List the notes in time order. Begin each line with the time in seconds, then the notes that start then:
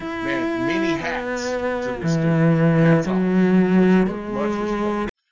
0.00 E4
0.99 B3
2.02 E3
3.05 F#3
4.06 G#3